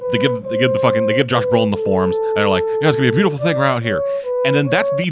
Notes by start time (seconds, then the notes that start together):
0.00 B4
0.43 C5
1.30 B4
1.71 A4
3.38 D5
3.81 C#5
4.23 B4
4.63 C#5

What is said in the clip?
they give they give the fucking they give Josh Brolin the forms and they're like, yeah, it's gonna be a beautiful thing out here. And then that's the